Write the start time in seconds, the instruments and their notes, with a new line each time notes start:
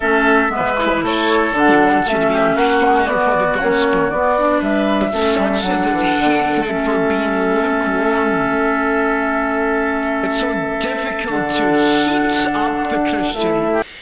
0.00 bassoon A3, clarinet C#4, oboe A4, flute E5
0.49 bassoon G#3, clarinet B3, oboe B4
0.78 clarinet E4
1.02 bassoon A3, oboe A4, flute C#5
1.51 bassoon D3, clarinet D4, flute F#5
2.05 bassoon A3, clarinet C#4, flute E5
2.32 oboe G4
2.55 bassoon A#3, oboe F#4, flute F#5
3.05 bassoon B3, clarinet B3, flute D5
3.59 bassoon A#3, clarinet C#4, flute C#5
4.10 bassoon B3, clarinet B3, flute D5
4.38 clarinet D4
4.58 bassoon G3, oboe B4, flute E5
5.12 bassoon A3, clarinet C#4, oboe A4
5.37 bassoon G3
5.61 bassoon F#3, clarinet D4, flute F#5
5.91 bassoon E3
6.17 bassoon D3
6.66 bassoon A3, clarinet C#4, flute E5
11.28 bassoon D3, clarinet D4, flute F#5
12.82 bassoon D4
13.33 bassoon A3, clarinet E4, flute E5
13.72 oboe G4